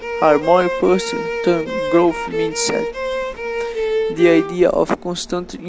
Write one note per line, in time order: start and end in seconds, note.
0.00 0.41 A#4
0.41 0.83 C5
0.85 1.65 A#4
1.65 2.07 C5
2.09 2.30 A#4
2.31 2.50 A4
2.50 2.92 A#4
2.92 3.34 C5
3.36 3.74 A#4
3.74 4.16 A4
4.17 4.59 G4